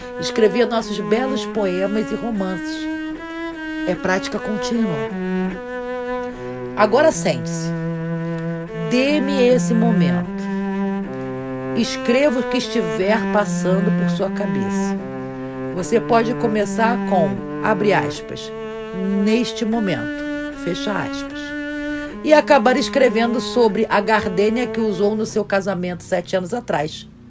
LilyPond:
\new Staff \with { instrumentName = "cello" } { \time 4/4 \tempo 4 = 76 b4 gis4 cis'4 dis'4 | e'8 dis'8 cis'8 b8 a8 fis8 b4 | b,4 e2 a8 g8 | f4 g4 c4 c'8 b8 |
a8 g8 f4 g4 c4 | d4 g4 d4 a4~ | a4 d'4 cis'4 d'4 | gis2 a2 | }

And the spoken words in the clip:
escrever nossos belos poemas e romances. É prática contínua. Agora sente-se. Dê-me esse momento. Escreva o que estiver passando por sua cabeça. Você pode começar com, abre aspas, neste momento, fecha aspas. E acabar escrevendo sobre a gardênia que usou no seu casamento sete anos atrás.